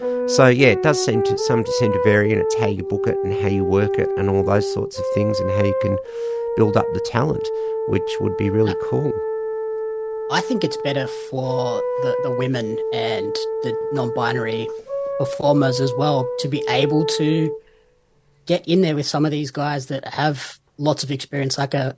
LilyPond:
\new Staff \with { instrumentName = "horn" } { \time 4/4 \tempo 4 = 109 b4 fis'4 g'8 a'8 b'4 | a'4 g'2.~ | g'4 c''2 ais'4~ | ais'4 a'2.~ |
a'1~ | a'8. b'2 a'4~ a'16~ | a'2. cis''4 | b'2 a'2 | }